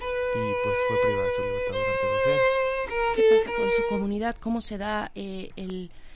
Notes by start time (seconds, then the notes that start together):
0.00 B4
1.72 C5
2.89 A#4
3.16 A4
3.46 A#4